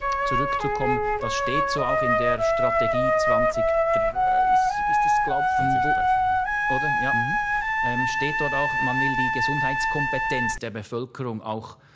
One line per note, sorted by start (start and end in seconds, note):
0.00 0.59 C#5
0.59 1.18 G#4
1.20 1.77 C#5
1.77 2.36 D#5
2.37 2.93 E5
2.93 3.52 D#5
3.53 4.12 E5
4.12 4.70 F#5
4.70 5.28 G#5
5.28 6.44 F#5
6.44 7.61 G#5
7.61 10.55 A5